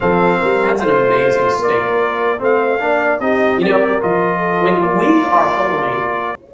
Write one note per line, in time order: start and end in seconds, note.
0.00 0.42 F3
0.00 0.78 C4
0.00 0.39 A4
0.00 0.78 F5
0.39 0.82 G3
0.39 0.79 A#4
0.79 1.61 A3
0.79 2.38 F4
0.79 1.59 C5
0.79 1.58 C5
1.58 2.41 A#3
1.58 2.38 A#4
1.58 2.42 D5
2.38 2.81 A3
2.38 2.78 C4
2.38 2.80 C5
2.38 3.20 F5
2.79 3.19 A#3
2.79 3.19 D4
2.79 3.22 D5
3.19 3.99 C4
3.19 3.61 D#4
3.19 3.62 G4
3.19 3.60 D#5
3.61 4.00 G4
3.61 4.38 A#4
3.61 4.01 D5
4.00 4.80 F3
4.00 6.35 F4
4.00 4.81 D#5
4.38 4.78 A4
4.80 6.35 A#3
4.80 6.35 A#4
4.80 6.35 D5